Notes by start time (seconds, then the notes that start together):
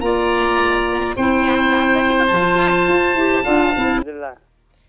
0.00 A#3 F4 D5 A#5
1.16 C4 E4 C5 G5
2.27 F3 F4 A5
2.88 F4
3.14 E4 G4
3.43 D4 F4 F5
3.76 C4 E4